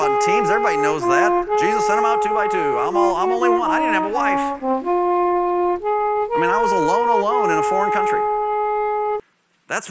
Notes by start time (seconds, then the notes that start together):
0.00 G#4
0.96 F4
1.46 G#4
2.89 F4
3.15 F#4
3.37 F4
3.60 D#4
4.09 C#4
4.59 C4
4.81 F4
5.79 G#4
6.27 A#4
7.26 G#4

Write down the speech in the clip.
out in teams. Everybody knows that. Jesus sent them out two by two. I'm, all, I'm only one. I didn't have a wife. I mean, I was alone, alone in a foreign country. That's